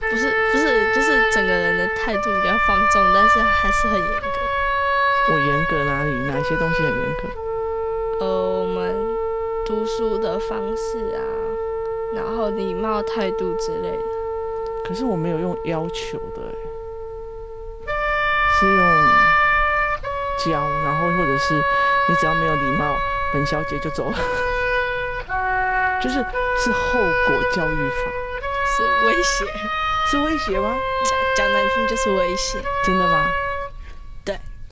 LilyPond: \new Staff \with { instrumentName = "oboe" } { \time 4/4 \tempo 4 = 57 a'2 d''2 | cis''2 b'4 a'4~ | a'1~ | a'1~ |
a'4 d''2 cis''4~ | cis''2. b'4 | fis'4 b'2 cis''4 | dis''4 c''2 cis''4 | }